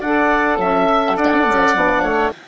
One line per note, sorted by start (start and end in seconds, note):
0.00 0.58 D4
0.00 1.74 A4
0.00 0.58 D5
0.00 0.58 F#5
0.59 1.16 C#4
0.59 1.16 E5
1.16 1.45 D4
1.16 2.03 D5
1.16 2.32 F#5
1.47 1.75 C#4
1.74 2.02 B3
1.74 2.32 D4
2.02 2.31 A3
2.02 2.31 C#5